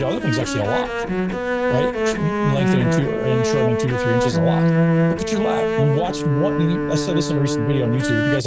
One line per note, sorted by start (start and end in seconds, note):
0.00 0.21 E4
0.21 0.43 D#4
0.44 0.65 C#4
0.65 0.86 B3
0.86 1.07 A#3
1.08 1.29 F#3
1.32 1.93 B3
1.93 2.15 A3
2.16 2.58 G#3
2.58 2.79 F#3
2.82 3.02 E3
3.02 3.88 A3
3.91 4.32 B3
4.32 5.17 E3
5.17 6.03 A3
6.07 7.99 D3
7.99 8.40 D4